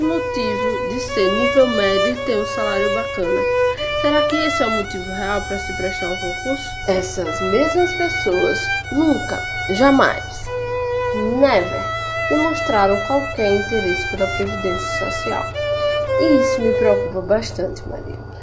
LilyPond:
\new Staff \with { instrumentName = "violin" } { \time 4/4 \tempo 4 = 112 b'2 cis''4 d''4 | cis''2 b'4 d''4 | e''4 fis''2.~ | fis''4. e''4 fis''4 g''8~ |
g''8 fis''2. b'8~ | b'4. e''2~ e''8~ | e''4 g''4. f''8 e''4~ | e''4 d''4 c''4 b'4 | }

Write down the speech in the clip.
motivo de ser nível médio e ter um salário bacana. Será que esse é o motivo real para se prestar um concurso? Essas mesmas pessoas nunca, jamais, never demonstraram qualquer interesse pela previdência social. E isso me preocupa bastante, Maria.